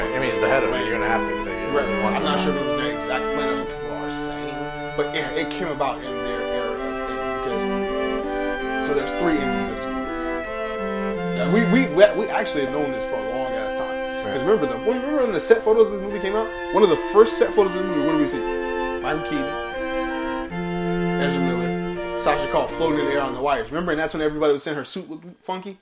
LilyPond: <<
  \new Staff \with { instrumentName = "violin" } { \time 4/4 \tempo 4 = 82 c''4 b'4 cis''4 d''4 | e''4 fis''2.~ | fis''16 d''4 e''4 d''4 g''8.~ | g''16 f''4 e''2 f''8.~ |
f''16 g''2.~ g''8.~ | g''2 a''2 | ais''4 a''4 g''2 | f''2 d''4 ais'4 | }
  \new Staff \with { instrumentName = "violin" } { \time 4/4 a'4 b'4 a'2~ | a'1~ | a'16 g'2.~ g'8.~ | g'2~ g'16 c''4.~ c''16~ |
c''1~ | c''1 | d''4 a'4 d''4 c''8 ais'8 | a'2 ais'4 f'4 | }
  \new Staff \with { instrumentName = "viola" } { \time 4/4 e'2. d'4~ | d'8 cis'8 d'2.~ | d'4~ d'16 c'4 b8 c'8 d'8 c'16~ | c'16 d'8 b8 c'8 e'8 a'4.~ a'16~ |
a'16 e'2.~ e'8.~ | e'2 f'2~ | f'2. e'4 | f'2. d'4 | }
  \new Staff \with { instrumentName = "cello" } { \time 4/4 a4 gis4 a8 g8 fis8 d8 | a4 d2.~ | d16 b4 c'4 g8 a8 b8 a16~ | a16 b8 g8 c'8 b8 a8 g8 f8.~ |
f16 c'2.~ c'8.~ | c'2 f'4 e'4 | d'4 c'4 ais4 c'4 | f2 ais4 ais,4 | }
>>